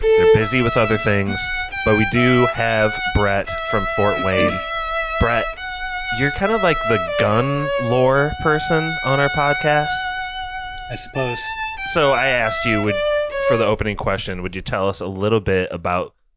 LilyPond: \new Staff \with { instrumentName = "violin" } { \time 4/4 \tempo 4 = 140 a'4 e''2 fis''4 | g''4 e''4 fis''2 | e''2 d''8 e''4.~ | e''4 fis''2 e''4~ |
e''8 d''8 cis''2 fis''4~ | fis''1~ | fis''2 a''4. g''8 | fis''4 e''4 d''4 cis''4 | }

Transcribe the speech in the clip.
They're busy with other things, but we do have Brett from Fort Wayne. Brett, you're kind of like the gun lore person on our podcast. I suppose. So I asked you would for the opening question, would you tell us a little bit about